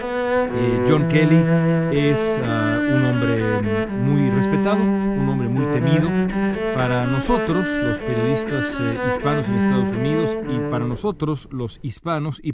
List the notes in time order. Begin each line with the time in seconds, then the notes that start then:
0.00 B3
0.49 B2
0.98 E3
1.95 A3
2.47 D4
3.13 C#4
3.39 B3
3.64 A3
3.88 G3
5.56 D3
5.80 E3
6.05 F#3
6.31 G3
6.54 A3
6.81 B3
7.03 C#4
7.26 A3
7.50 D4
7.99 A3
8.49 D4
8.72 C#4
8.95 B3
9.20 A3
9.45 G3
9.94 A3
10.43 D3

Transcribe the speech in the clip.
eh, John Kelly es ah, un hombre mm, muy respetado, un hombre muy temido. Para nosotros, los periodistas eh, hispanos en Estados Unidos, y para nosotros, los hispanos, y